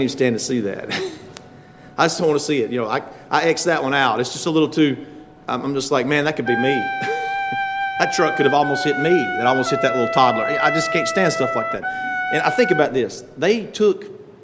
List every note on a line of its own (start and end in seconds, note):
0.00 6.43 F#5
6.45 8.59 G5
8.61 9.65 F#5
9.65 11.79 E5
11.81 12.89 F#5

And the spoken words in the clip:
even stand to see that. I just don't want to see it. You know I I X that one out. It's just a little too. I'm just like man that could be me. that truck could have almost hit me. That almost hit that little toddler. I just can't stand stuff like that. And I think about this. They took